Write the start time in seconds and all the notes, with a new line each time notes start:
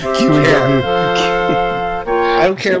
0.00 C4 G4 C5 E5
0.81 F3 A4 F5
2.04 A#3 F4 C#5 G5